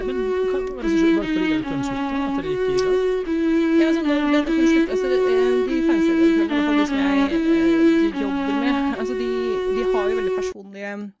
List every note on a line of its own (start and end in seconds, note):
0.00 0.80 F#4
0.83 1.21 E4
1.21 1.62 D#4
1.63 2.43 C#4
2.43 3.24 F#4
3.26 4.04 E4
4.04 4.44 D4
4.47 4.86 E4
4.86 5.68 F#4
5.69 6.49 E4
6.49 6.87 D4
6.87 7.28 C#4
7.30 8.11 E4
8.13 8.94 C#4
8.95 10.52 F#4